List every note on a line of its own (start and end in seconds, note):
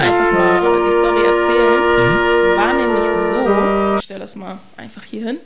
0.00 3.42 F4
0.00 0.30 F4
0.00 0.62 A4
0.00 0.31 F5
0.30 0.60 F3
0.30 0.61 D#5
0.60 2.83 A#3
0.60 4.00 A#4
0.60 3.44 D5
2.85 3.45 A3
3.42 4.00 G3
3.42 4.00 G4
3.42 4.00 D#5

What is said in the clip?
Ja. einfach mal die Story erzählen. Mhm. Es war nämlich so, ich stelle das mal einfach hier hin.